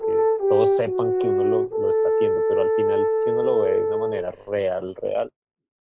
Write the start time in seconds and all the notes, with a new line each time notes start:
0.00 A4
0.39 G4
0.83 F#4
1.71 A4